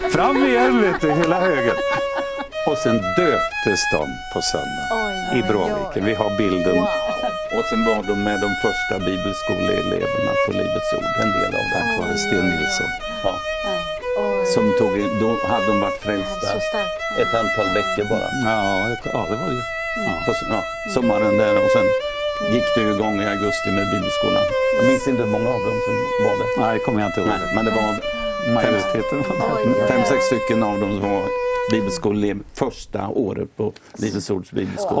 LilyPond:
\new Staff \with { instrumentName = "violin" } { \time 4/4 \tempo 4 = 60 fis'4 cis''4. dis''8 e''8 gis''8 | fis''2 dis''4. e''8 | fis''4 dis''4 cis''8 dis''8 e''8 gis''8 | fis''4 dis''4 b'4 cis''4 |
dis''4 e''4 fis''4 e''4~ | e''4 c''4 d''4 e''4 | d''8 c''8 b'2 e''4 | d''4 c''2 b'4 | }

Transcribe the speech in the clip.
Fram igen vet du, hela högen. Och sen döptes de på söndagen Oj, i Bråviken. Vi har bilden. Wow. Och sen var de med de första bibelskoleeleverna på Livets Ord, en del av Tack vare Sten Nilsson. Ja. Oj. Som tog, in- då hade de varit frälsta så starkt. ett antal veckor bara. Ja, det- ja, det var det ju. Ja. På, ja, sommaren där och sen gick det igång i augusti med bibelskolan. Jag minns inte hur många av dem som var det. Nej, det kommer jag inte ihåg. Nej, men det var Majoriteten oj. fem, sex stycken av dem som var bibelskoleelever första året på Livets Ords bibelskola.